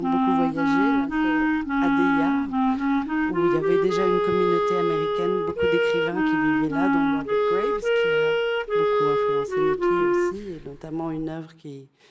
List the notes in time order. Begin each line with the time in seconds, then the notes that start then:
0.00 C4
0.53 C#4
1.07 D#4
1.65 C#4
2.48 C4
2.76 C#4
3.05 D#4
3.32 F4
3.60 G4
3.87 G#4
5.55 A#4
6.11 D#4
6.67 C#4
7.24 G#4
7.81 A#4
8.67 G#4
9.47 F#4
9.77 F4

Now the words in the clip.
ont beaucoup voyagé. Là c'est Adeya où il y avait déjà une communauté américaine, beaucoup d'écrivains qui vivaient là, dont Robert Graves, qui a beaucoup influencé Nikki aussi, et notamment une œuvre qui,